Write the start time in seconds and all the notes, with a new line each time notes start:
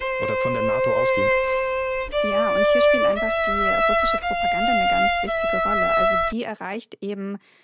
0.00 C5
2.11 D5
3.15 E5
4.22 F5
5.27 E5